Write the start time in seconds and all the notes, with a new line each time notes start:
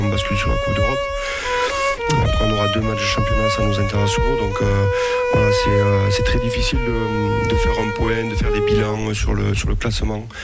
0.00 C#5
1.43 B4
1.68 C#5
1.97 A#4
2.25 D#5
2.81 C#5
3.94 A#4
4.50 B4
6.73 A#4
8.42 G#4